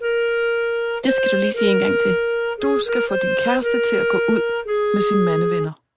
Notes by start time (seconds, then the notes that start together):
0.00 A#4
1.03 C5
1.54 A#4
2.58 G#4
2.85 A#4
3.08 C5
3.62 A#4
4.65 G#4